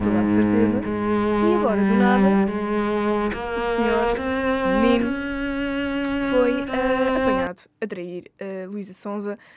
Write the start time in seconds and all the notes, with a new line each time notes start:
0.00 G#2
0.84 G#3
1.67 G3
2.47 G#3
3.33 A#3
4.16 C4
5.02 C#4
6.67 C4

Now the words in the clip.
toda a certeza. E agora, do nada, o senhor, o menino, foi ah, apanhado a trair a Luísa Sonza